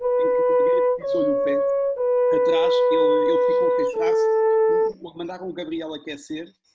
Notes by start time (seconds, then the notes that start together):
0.00 B4
1.01 C#5
1.96 B4
3.93 A4